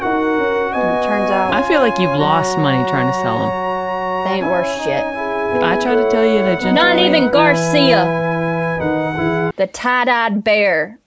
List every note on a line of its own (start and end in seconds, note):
0.00 0.37 D#4
0.00 1.46 F#4
0.00 0.72 A#4
0.00 0.73 F#5
0.37 0.74 C#4
0.72 1.47 B3
0.72 1.45 D#5
0.72 2.18 G#5
1.48 2.21 C#4
1.48 2.19 F4
1.48 5.14 C#5
2.18 4.40 F#3
2.18 4.38 F#4
2.18 4.38 A#5
4.40 5.50 C#4
4.40 4.77 E4
4.40 5.86 G#5
4.77 5.14 D#4
5.14 6.60 E4
5.14 5.87 G#4
5.52 5.87 B3
5.86 6.60 A3
5.86 6.57 C#5
5.86 7.32 F#5
6.57 7.32 B3
6.57 7.32 D#4
6.57 9.13 B4
7.32 8.79 E3
7.32 8.77 E4
7.32 8.80 G#5
8.77 9.16 D#3
8.77 9.14 D#4
8.77 9.51 F#5
9.16 9.51 E3
9.16 9.51 E4
9.16 9.51 G#4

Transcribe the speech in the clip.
And it turns out I feel like you've lost money trying to sell them. they ain't worth shit. I tried to tell you in a gentle Not way. even Garcia, the tie dyed bear.